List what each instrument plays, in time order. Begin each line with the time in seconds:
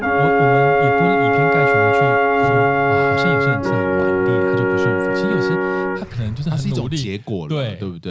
0.00 trombone C#4, tuba C#4, horn G#4, trumpet F5
2.43 tuba C#3
3.63 tuba F#3, horn F#4, trumpet A#4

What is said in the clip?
我我们也不能以偏概全的去说啊，好像有些人是很顽劣，他就不顺服。其实有些他可能就是很努力，结果了，对对不对？